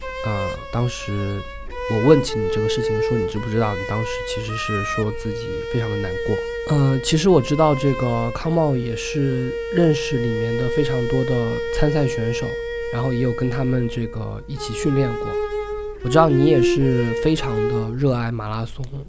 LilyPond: \new Staff \with { instrumentName = "viola" } { \time 4/4 \tempo 4 = 107 c''4 cis''2 b'4 | a'2 b'2 | dis''4 ais'2.~ | ais'4 c''2 ais'4~ |
ais'1~ | ais'1~ | ais'2 gis'2~ | gis'8 fis'8 f'4 ais'4 gis'4 | }